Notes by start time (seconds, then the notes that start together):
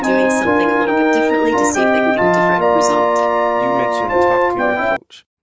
0.00 C4 D#4 C5 G#5
0.44 D4 F4 A#4
0.87 D#4 G5
1.29 A#5
1.52 D4 F4
1.74 C4 G4 D#5 G5
2.16 F3 F4 A5
2.57 A#3 D5 A#5
4.09 F4 C5 A5
4.56 B3 D5 G5
4.75 C#4 E4 E5